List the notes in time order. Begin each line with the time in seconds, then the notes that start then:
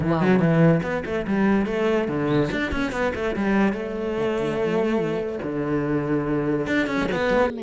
0.00 E3
0.20 F#3
0.39 E3
0.82 B3
1.05 A3
1.27 G3
1.66 A3
2.08 D3
2.51 D4
2.71 C#4
2.91 B3
3.14 A3
3.36 G3
3.72 A3
5.42 D3
6.66 D4
6.87 C#4
7.11 B3